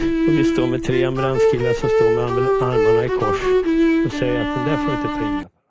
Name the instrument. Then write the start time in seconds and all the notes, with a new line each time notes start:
viola
0.00 E4
0.90 F4
1.15 G4
1.34 A4
1.60 A#4
1.81 A4
2.27 G4
2.71 A4
3.07 F#4
3.20 G4
3.40 F#4
3.64 E4
4.11 D4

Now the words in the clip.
och vi står med tre ambulanskillar som står med armarna i kors och säger att den där får du inte ta in